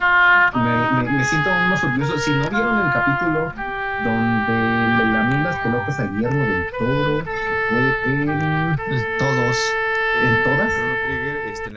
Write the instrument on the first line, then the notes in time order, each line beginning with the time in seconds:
oboe
0.00 F4
0.52 D#4
1.05 G#4
1.99 A#4
2.51 F4
3.56 G4
6.23 A4
6.72 B4
7.25 A4
8.26 G4
8.77 A4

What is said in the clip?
me, me siento aún más orgulloso, si no vieron el capítulo donde le lamí las pelotas a Guillermo del Toro, que fue en... Todos. ¿En, todas? Chrono Trigger, este, en